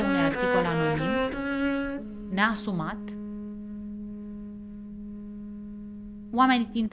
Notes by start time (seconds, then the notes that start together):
0.00 C#4
0.34 B3
0.65 A#3
0.98 C4
1.32 C#4
1.97 G#3